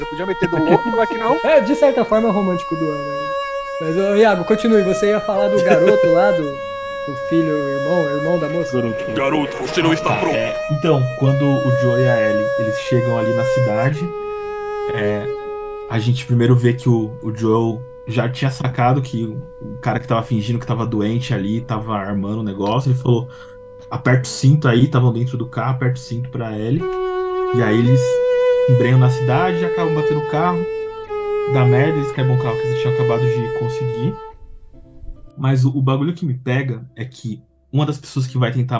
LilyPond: \new Staff \with { instrumentName = "violin" } { \time 4/4 \tempo 4 = 56 ais'2 cis''2 | dis''4 c''4 cis''2~ | cis''4 dis''4. cis''4. | c''4 gis'2 b'4~ |
b'1~ | b'1~ | b'4 fis'4 b'4 a'4~ | a'4 gis'4 a'2 | }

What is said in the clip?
Eu podia meter do louco, falar que não. É, de certa forma é o romântico do ano ainda. Mas, ô, Iago, continue. Você ia falar do garoto lá, do, do filho, irmão, irmão da moça? Garoto. Garoto, você não está pronto. É, então, quando o Joe e a Ellie eles chegam ali na cidade, é, a gente primeiro vê que o, o Joe já tinha sacado que o, o cara que tava fingindo que tava doente ali, tava armando o negócio. Ele falou: aperta o cinto aí, estavam dentro do carro, aperta o cinto pra Ellie. E aí eles embrenham na cidade, acabam batendo o carro, dá merda, eles quebram o carro que eles tinham acabado de conseguir. Mas o, o bagulho que me pega é que uma das pessoas que vai tentar